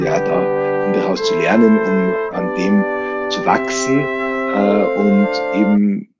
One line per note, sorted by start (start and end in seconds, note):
0.00 1.16 G3
0.00 1.16 B3
0.00 1.16 D4
0.00 1.15 G4
1.16 2.31 A3
1.16 2.32 E4
1.16 2.31 A4
1.16 2.31 C5
2.31 3.47 B3
2.31 3.45 D4
2.31 4.60 G4
2.31 3.48 D5
3.45 5.18 C4
3.45 4.62 C4
3.45 4.61 E5
4.60 5.77 A3
4.60 5.76 C5
4.60 5.76 F5
5.22 5.78 D4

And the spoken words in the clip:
ja auch da, um daraus zu lernen, um an dem zu wachsen äh, und eben